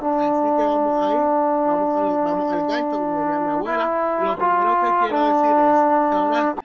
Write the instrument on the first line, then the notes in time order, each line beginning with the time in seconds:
trombone
0.00 D4
3.65 E4
4.40 F4
5.10 D4